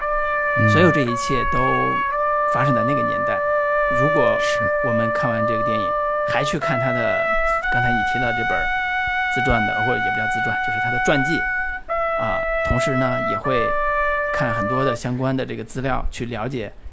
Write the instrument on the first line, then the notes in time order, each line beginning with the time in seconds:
trumpet
0.00 D5
1.07 C#5
2.11 D5
6.61 E5
7.62 F#5
11.88 E5
13.43 D5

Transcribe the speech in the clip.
嗯所有这一切都发生在那个年代。如果我们看完这个电影，还去看他的刚才你提到这本自传的，或者也不叫自传，就是他的传记啊。同时呢，也会看很多的相关的这个资料，去了解